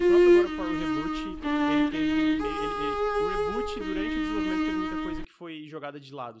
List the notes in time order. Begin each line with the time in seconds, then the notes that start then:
0.00 F4
0.45 D#4
1.43 D4
1.92 D#4
2.39 G#4
3.80 D#4